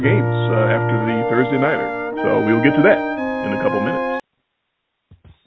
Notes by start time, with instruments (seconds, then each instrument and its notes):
0.00 tuba A#2, trombone D4, horn F4, trumpet A#4
1.06 tuba A#3, horn A#4, trumpet F5
2.11 tuba D#4, trombone D#4, trumpet G5
2.66 tuba D4
3.16 tuba C4, horn C5, trumpet G#5
3.68 trombone F4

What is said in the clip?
games uh, after the Thursday nighter, so we will get to that in a couple minutes.